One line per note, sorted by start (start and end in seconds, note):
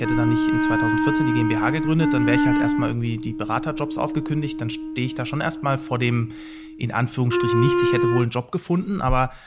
0.00 1.94 D#4
1.97 2.93 D4
2.93 7.28 D#4
7.28 8.25 F4